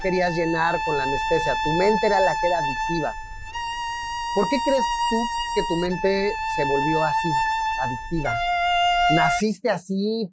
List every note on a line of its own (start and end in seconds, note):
0.00 3.53 A5
3.53 5.88 A#5
5.90 8.25 A5
8.25 9.41 F5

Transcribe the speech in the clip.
querías llenar con la anestesia. Tu mente era la que era adictiva. ¿Por qué crees tú que tu mente se volvió así, adictiva? ¿Naciste así?